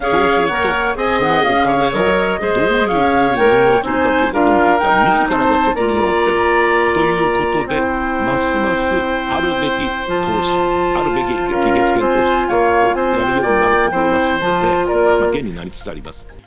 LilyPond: <<
  \new Staff \with { instrumentName = "flute" } { \time 4/4 \tempo 4 = 125 f''4 fis''4 gis''8 fis''8 f''4 | dis''2 f''4 g''4 | gis''4 f''4 g''4 a''4 | ais''1 |
g''1~ | g''4 a''2. | f''4 gis''4 f''4 gis''8 g''8~ | g''2 a''4 d''4 | }
  \new Staff \with { instrumentName = "oboe" } { \time 4/4 cis''2 dis''4. cis''8~ | cis''4 c''4 cis''2 | c''4 ais'2 c''4 | d''1 |
c''1~ | c''1 | ais'4 c''4 cis''4 c''4 | d''4 c''2 ais'4 | }
  \new Staff \with { instrumentName = "clarinet" } { \time 4/4 gis'4 ais'4 gis'2 | ais'4 gis'2 ais'4 | dis'4 f'4 dis'2 | f'1 |
e'1~ | e'4 f'2.~ | f'1~ | f'4 e'4 f'2 | }
  \new Staff \with { instrumentName = "bassoon" } { \time 4/4 cis'4 ais4 c'4 cis'4 | fis4 gis4 cis'4 ais4 | c'4 d'4 dis'4 c'4 | ais1 |
c'1~ | c'4 f2 f'4 | cis'4 c'4 ais4 c'4 | ais4 c'4 f4 ais4 | }
>>